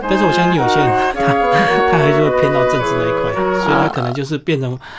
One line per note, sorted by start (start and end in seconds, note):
0.00 0.56 G#3
0.00 0.28 D#4
0.00 0.56 C5
0.00 0.57 G#5
0.28 0.55 F4
0.56 1.13 D#4
0.56 1.12 F#4
0.56 0.84 A#4
0.56 1.12 F#5
0.85 1.13 C5
1.12 1.40 C#4
1.12 1.68 G#4
1.12 2.22 C#5
1.12 1.68 F5
1.40 1.66 B3
1.66 2.21 A#3
1.66 2.78 F#4
1.66 1.96 F#5
1.97 2.24 E5
2.22 2.79 B3
2.22 3.33 B4
2.22 2.79 D#5
2.78 3.34 E3
2.78 3.33 G#4
2.78 3.88 C#5
3.33 3.88 F#3
3.33 3.60 F#4
3.33 3.88 A#4
3.63 3.88 E4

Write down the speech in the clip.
但是我相信有些人， 他他还是会偏到政治那一块啊， 所以他可能就是变成，